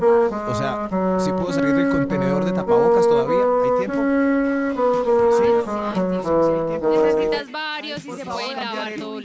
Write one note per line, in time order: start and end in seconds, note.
0.00 0.29 A#3
0.29 0.89 G#3
0.90 1.47 F#3
1.47 2.06 C#4
2.09 2.65 F#3
2.65 3.25 A#3
3.25 3.84 B3
3.87 4.75 C#4
4.75 5.04 B3
5.04 5.63 A#3
5.65 5.94 G#3
5.94 6.22 F#3
6.22 6.80 E3
6.80 7.39 D#3